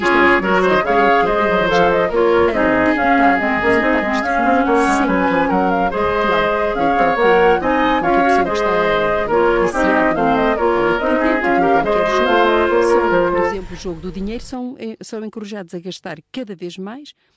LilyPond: <<
  \new Staff \with { instrumentName = "flute" } { \time 4/4 \tempo 4 = 142 cis''4. dis''8 f''4 dis''4 | f''8 dis''8 cis''4 dis''4 f''4 | dis''2 f''4 fis''4 | gis''4 fis''8 f''8 dis''2 |
f''4 fis''4 gis''4 f''4 | dis''2 cis''4 dis''4 | f''8 dis''8 cis''4 dis''4 f''4 | dis''4 f''8 dis''8 cis''4 c''4 | }
  \new Staff \with { instrumentName = "oboe" } { \time 4/4 gis'4 ais'8 c''8 cis''4 c''4~ | c''4 ais'4 gis'2~ | gis'2. cis''4 | b'4 ais'4 c''2 |
cis''2 dis''4 cis''4 | c''2 ais'8. gis'16 g'4 | c''4 ais'4. gis'4 ais'8 | c''2~ c''8 ais'4 a'8 | }
  \new Staff \with { instrumentName = "clarinet" } { \time 4/4 f'4 fis'4 gis'2 | a'4 f'4 dis'4 cis'4 | c'8 cis'8 dis'8 c'8 cis'2~ | cis'2 gis'2~ |
gis'4 ais'4 dis'4 f'8 fis'8 | gis'2 f'4 dis'4 | c'4 f'4 dis'4 f'8 g'8 | gis'8 fis'8 f'2. | }
  \new Staff \with { instrumentName = "bassoon" } { \time 4/4 cis'4 fis4 cis4 gis8 fis8 | f4 ais4 c'4 cis'4 | gis8 ais8 c'8 gis8 cis'8 c'8 ais8 gis8 | fis8 f8 fis4 gis2 |
cis'8 c'8 ais4 c'4 cis'4 | gis2 ais4 c'4 | a4 ais4 c'4 cis'4 | gis4 a4 ais4 f4 | }
>>